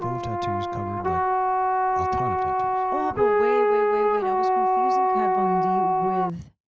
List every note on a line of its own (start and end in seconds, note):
0.00 1.04 F4
1.04 3.14 F#4
3.16 4.22 G#4
4.22 6.30 F#4